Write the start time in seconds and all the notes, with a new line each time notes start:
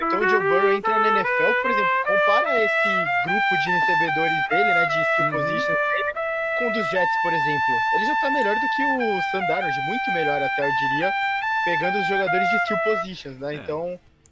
0.00 E4
0.20 F#4
0.39 G4
0.83 A4
1.23 B4
1.63 C5
2.05 D5
2.45 E5
3.05 F5
3.27 G5
3.66 A5
4.07 G5
4.50 F5
4.89 E5
5.31 D5
6.15 E5
6.95 A5
8.99 G5
9.40 F5
9.60 G5
10.61 A5
11.01 G5
11.41 A5
11.82 G5
12.26 F5
12.66 E5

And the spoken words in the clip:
Então o Joe Burrow entra na NFL, por exemplo, compara esse grupo de recebedores dele, né, de skill uhum. positions dele, com o dos Jets, por exemplo. Ele já tá melhor do que o Sandarnold, muito melhor até, eu diria, pegando os jogadores de skill positions, né, é. então